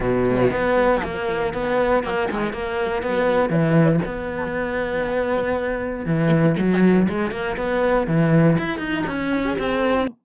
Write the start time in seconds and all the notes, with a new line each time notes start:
0.00 B2
0.50 B3
1.03 A#3
1.53 B3
2.03 A#3
2.30 G#3
2.52 A#3
3.02 B3
3.49 E3
4.05 B3
6.05 E3
6.57 F#3
7.08 G#3
7.31 A#3
7.57 B3
8.07 E3
8.58 E4
8.78 D#4
9.06 C#4
9.58 C4